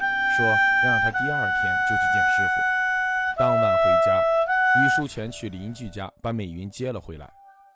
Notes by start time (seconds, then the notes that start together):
0.00 G5
1.12 F#5
3.36 E5
4.46 F#5